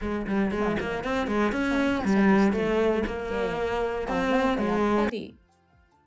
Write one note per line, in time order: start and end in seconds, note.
0.01 0.26 G#3
0.26 0.51 G3
0.51 0.76 G#3
0.80 1.04 A#3
1.04 1.27 C4
1.27 1.52 G#3
1.52 2.02 C#4
2.04 2.52 G3
2.52 3.03 A3
3.06 4.07 A#3
4.07 4.57 C4
4.57 5.08 G#3